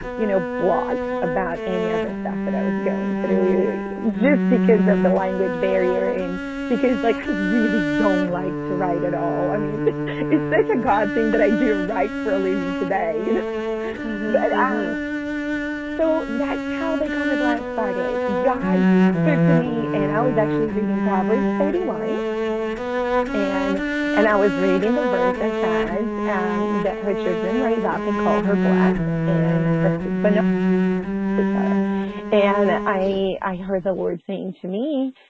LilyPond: \new Staff \with { instrumentName = "cello" } { \time 4/4 \tempo 4 = 58 b4. a8 g2 | fis4 b4 cis'4 d'4 | d2~ d8 d'4 cis'8~ | cis'8 a4 d'2 cis'8~ |
cis'8 d'8 b4 fis8 e8 d4 | g4 a4 b8 cis'8 d'8 cis'8 | b8 a8 gis4 a4 gis8 fis8 | e4 fis4 g4 gis4 | }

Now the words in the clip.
you know, blog about any of the stuff that I was going through just because of the language barrier and because like I really don't like to write at all. I mean, it's such a God thing that I do write for a living today, you know. Mm-hmm, but mm-hmm. um so that's how the call me blessed started. God spoke to me and I was actually reading Proverbs 31 and and I was reading the verse that says um, that her children rise up and call her blessed, and her husband knows her. And I I heard the Lord saying to me